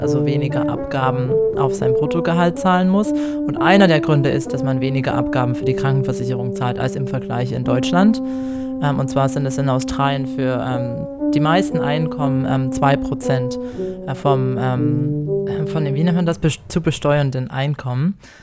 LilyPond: \new Staff \with { instrumentName = "tuba" } { \time 4/4 \tempo 4 = 118 d4 d'8 cis'8 b8 a8 g8 a8 | b4 cis'4 d'4 e'4~ | e'8. b16 c'4 d'4 g4~ | g2. c'4~ |
c'1~ | c'4 cis'4 d'4 b4 | c'2 b4 fis4 | g4 d4 g2 | }